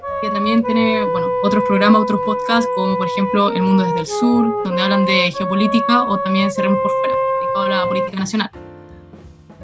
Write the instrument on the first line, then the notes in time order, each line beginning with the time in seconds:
saxophone
0.00 C#5
0.61 B4
3.43 A#4
4.05 G#4
4.68 C5
5.31 C#5
6.54 C5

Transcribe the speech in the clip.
que también tiene, bueno, otros programas, otros podcasts, como por ejemplo El Mundo desde el Sur, donde hablan de geopolítica, o también Cerremos por Fuera, dedicado a la política nacional.